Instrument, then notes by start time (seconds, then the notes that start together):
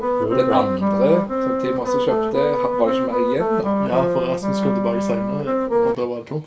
bassoon
0.00 B3
0.29 C4
0.79 G3
1.28 C4
1.83 B3
2.06 A3
2.32 B3
2.85 C4
3.09 B3
3.39 A3
3.63 G3
3.90 F3
4.41 G3
5.45 C4
5.69 A#3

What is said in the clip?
Rule den break. andre som Tim også kjøpte, ha- var det ikke mer igjen da. Ja, for Rasmus kom tilbake seinere, og da var det tomt.